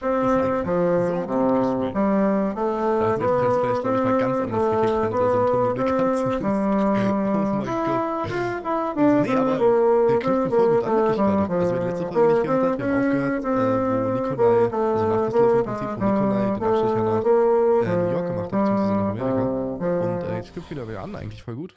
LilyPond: \new Staff \with { instrumentName = "bassoon" } { \time 4/4 \tempo 4 = 94 c'4 f4 c4 g4 | a4 b4 c'4 a4 | b4 c'4 g2 | e'4 f'8 e'8 d'8 c'8 ais4 |
c'8 ais8 a8 g8 f4 ais8 c'8 | cis'4 c'4. ais8 a4 | ais8 gis8 g4 a4 ais4 | f4 g4 c4 f4 | }